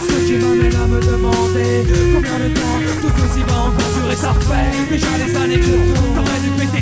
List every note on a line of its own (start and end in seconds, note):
0.00 0.73 F4
0.73 1.85 F#4
1.86 2.23 F4
2.23 2.98 D#4
2.99 4.48 G#4
4.48 4.86 C#4
4.86 5.23 D#4
5.25 5.96 F4
5.96 6.70 C#4